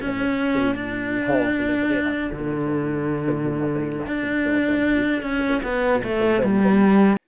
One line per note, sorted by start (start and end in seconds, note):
0.00 0.74 C#4
0.74 2.30 D4
2.32 4.06 D3
4.06 5.22 D4
5.22 5.61 C#4
5.63 6.02 B3
6.03 6.42 A3
6.43 7.17 G3